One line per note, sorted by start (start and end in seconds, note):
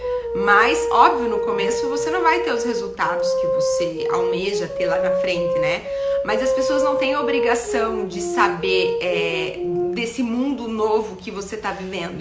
0.00 0.21 B4
0.21 3.00 A#4
3.02 3.95 C5
3.95 4.41 A#4
4.42 4.65 G#4
4.66 5.33 C#5
5.33 5.79 C5
5.82 6.26 C#5
6.26 7.18 C5
7.18 7.64 A#4
7.64 7.86 G#4
7.86 8.10 F#4
8.11 8.58 F4
8.59 9.05 A#4
9.07 9.29 G#4
9.29 9.52 F#4
9.55 10.02 F4